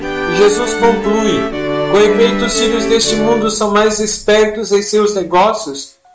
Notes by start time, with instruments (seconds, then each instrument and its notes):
0.00 cello B3, viola D4, violin G4 G5
0.50 cello A3, violin A4 F#5
0.78 cello G3
1.01 cello A3, viola C#4, violin E5
1.26 violin G4
1.51 cello D3, viola D4, violin F#4 D5
2.00 cello G3, violin B4 E5
2.50 cello A3, viola C#4, violin A4
2.79 violin G4
3.02 cello D3, viola A3, violin F#4 D5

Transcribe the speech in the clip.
E Jesus conclui: com efeito, os filhos deste mundo são mais espertos em seus negócios